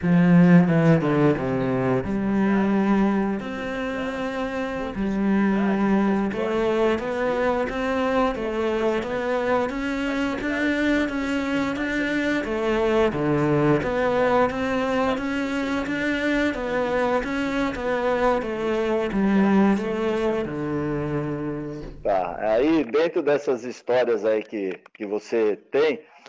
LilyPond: \new Staff \with { instrumentName = "cello" } { \time 4/4 \tempo 4 = 88 f4 e8 d8 c4 g4~ | g4 c'2~ c'16 g8.~ | g4~ g16 a4 b4 c'8.~ | c'16 a4 b4 cis'4 d'8.~ |
d'16 cis'4 d'4 a4 d8.~ | d16 b4 c'4 cis'4 d'8.~ | d'16 b4 cis'8. b4 a4 | g4 a4 d2 | }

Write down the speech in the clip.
Dentro de tudo isso daí, a gente teve muitas passagens, muitas lembranças, muitas dificuldades, muitas glórias, muitas tristezas. O futebol proporciona isso, né? Mas o legal é que quando você tem mais alegria do que tristeza dentro do futebol, é sinal de que você realmente foi bem sucedido naquilo que você fez, naquela profissão que você abraçou. Tá, aí dentro dessas histórias aí que, que você tem,